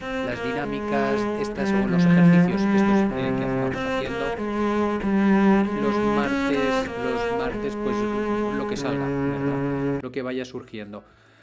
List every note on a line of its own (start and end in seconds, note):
0.00 0.32 C4
0.33 0.62 A#3
0.62 1.56 G#3
1.56 1.88 G3
1.88 2.50 F3
2.50 3.09 G3
3.09 3.72 C3
3.74 4.05 C4
4.07 4.37 A#3
4.37 4.99 G#3
5.02 5.65 G3
5.65 6.24 G#3
6.24 6.54 C#4
6.54 6.85 C4
6.86 7.48 A#3
7.52 8.76 G#3
8.76 10.01 C#3